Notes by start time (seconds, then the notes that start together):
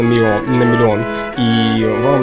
0.00 C#4 E4 G#4 C#5
0.21 B3
0.45 A3 A4
0.66 D5
0.87 G#3 B4 E5
1.34 A#3 C#4 C#5 F#5
1.77 B3 F#4 B4 D5